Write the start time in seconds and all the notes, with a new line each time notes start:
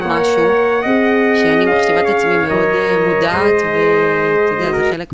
0.00 A#3 A#4 C#5 F#5
0.81 C4 G#4 D#5
1.65 C#4 F5
2.04 C#5
2.46 F#3 A#4 D#5
3.31 G#3 G#4 C5
4.57 F#4
4.72 A#4